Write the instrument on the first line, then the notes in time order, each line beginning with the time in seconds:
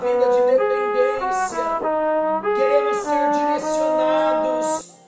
trombone
0.00 B3
0.57 G#4
1.20 F#4
1.51 E4
1.82 D#4
2.42 G#4
3.04 D4
3.60 D#4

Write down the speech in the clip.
vida de dependência, queremos ser direcionados